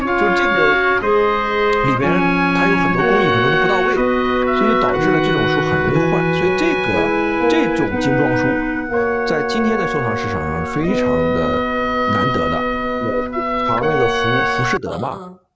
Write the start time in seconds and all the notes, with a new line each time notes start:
0.00 C#4 F4 C#5
0.06 F5
0.51 F#4
1.01 G#3 G#4 C5 D#5
1.99 F3 C#4 C#5 G#5
2.95 A#3 F#4 F#5
3.96 B3 B4 D#5
4.46 E5
4.92 D#3 F#5
5.91 E3 G#5
6.43 F#3
6.91 G#3 E4
7.39 A#3
7.91 B3 D#4 F#5
8.87 A#3 F#4 C#5
10.82 B3 B4 D#5
13.32 E5
13.78 A#3 C#5 F#5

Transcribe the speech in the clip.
就是这个里边它有很多工艺可能都不到位，所以就导致了这种书很容易坏。所以这个这种精装书，在今天的收藏市场上是非常的难得的。我藏那个浮浮士德嘛，嗯